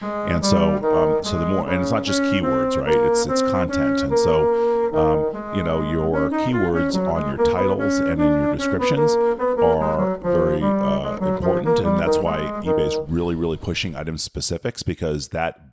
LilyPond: \new Staff \with { instrumentName = "bassoon" } { \time 4/4 \tempo 4 = 147 gis4 g4 dis4 gis4 | cis4 cis'4 c'4 ais4 | c'4 cis'4 ais2 | dis4 gis2 cis'8 dis'8 |
f'8 cis'8 fis8 gis8 ais8 b8 cis'4 | d'4 cis'8 b8 ais4 b8 ais8 | gis8 fis8 f4 g4 gis8 fis8 | f8 ais8 g8 dis8 gis4 dis4 | }